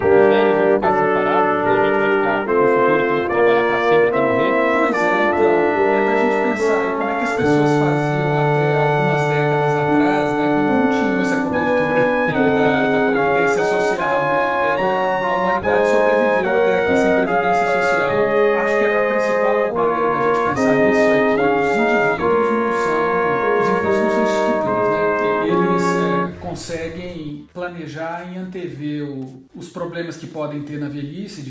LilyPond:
<<
  \new Staff \with { instrumentName = "trumpet" } { \time 4/4 \tempo 4 = 73 g'4 a'4 ais'4 c''4 | d''4 e''4 d''8 e''4.~ | e''8 f''8 fis''2.~ | fis''2 gis''4 fis''4 |
f''8 fis''8 gis''4 ais''4 gis''4 | fis''4 f''4 dis''2 | cis''4 dis''4 f''4 cis''4~ | cis''2 c''4 cis''4 | }
  \new Staff \with { instrumentName = "horn" } { \time 4/4 d'4 a'4. g'8 f'4~ | f'4 e'4 f'4 ais'4 | a'1~ | a'2 b'4 a'8 gis'8~ |
gis'4 cis''2 c''4 | cis''8 dis''8 f''8 cis''4. c''4 | ais'4 gis'2 ais'4~ | ais'2 gis'2 | }
  \new Staff \with { instrumentName = "trombone" } { \time 4/4 ais4 d'2 c'4 | ais4 c'4 d'2 | cis'4 d'2.~ | d'2. dis'4 |
cis'8 dis'8 f'4 fis'8 f'8 dis'4 | ais'4 gis'2. | f'4 dis'4 cis'8 dis'8 f'4~ | f'4 dis'2 cis'4 | }
  \new Staff \with { instrumentName = "tuba" } { \time 4/4 g4 fis4 g4 a4 | ais2~ ais8 a8 g4 | a4 d2. | d'4 c'4 b4 c'4 |
cis'2 fis4 gis4 | ais8 c'8 cis'4 gis2 | ais4 c'4 cis'4 ais4~ | ais8 gis8 g4 gis4 f4 | }
>>